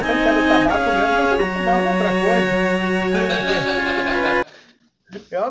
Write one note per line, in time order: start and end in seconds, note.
0.00 0.68 C4
0.00 0.69 D#4
0.00 0.68 D#5
0.00 0.68 G#5
0.68 1.39 C#4
0.68 1.38 G#4
0.68 4.09 C#5
0.68 1.36 F5
1.38 3.42 F#3
1.38 3.76 F#4
1.38 3.08 A#5
3.10 4.42 G#5
3.42 4.42 C#4
3.76 4.42 F4
4.12 4.42 B4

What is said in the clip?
sei se era o tabaco mesmo ou se ele fumava outra coisa. eu